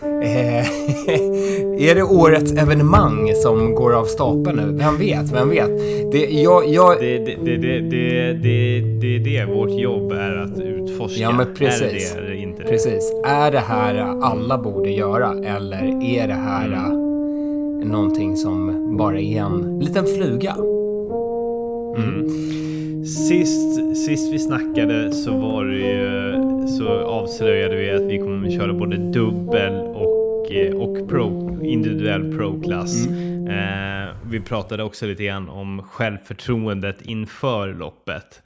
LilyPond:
\new Staff \with { instrumentName = "tuba" } { \time 4/4 \tempo 4 = 57 d'4 g4 d4 a4 | d4 gis4 a4 e4 | a,4 g4 fis4 gis4 | a4 b4 g4 c'4 |
d'4 dis'4 dis8 f8 g8 gis8 | ais4 dis4 dis'4. d'8 | c'8 b8 c'8 ais8 a8 g8 f4 | ais8 a8 g8 f8 dis4 f4 | }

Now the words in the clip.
Eh, är det årets evenemang som går av stapeln nu? Vem vet? Vem vet? Det, jag, jag... Det, det, det, det, det, det, det, det vårt jobb är att utforska. Ja, men precis. Är det eller inte det? Precis. Är det här alla borde göra? Eller är det här mm. någonting som bara är en liten fluga? Mm. Mm. Sist, sist vi snackade så var det ju, så avslöjade vi att vi kommer köra både dubbel och, eh, och pro, individuell pro-klass. Mm. Eh, vi pratade också lite grann om självförtroendet inför loppet.